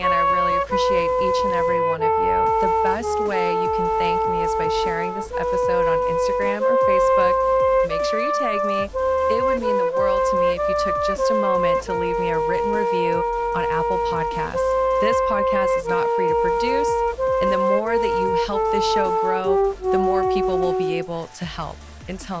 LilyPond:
\new Staff \with { instrumentName = "saxophone" } { \time 4/4 \tempo 4 = 91 cis''4 b'2 a'4~ | a'8 gis'8 a'2. | b'2 c''2 | d''4. c''4 b'8 c''4 |
d''4 c''4 ais'2~ | ais'2 c''2 | ais'2 c''4 ais'4 | a'4. g'8 fis'2 | }